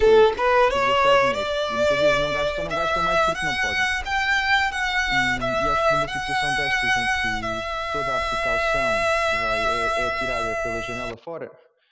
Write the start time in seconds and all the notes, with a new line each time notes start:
0.00 A4
0.37 B4
0.70 C#5
1.33 D5
2.70 E5
3.35 F#5
4.05 G5
4.71 F#5
5.40 E5
6.07 F#5
7.42 E5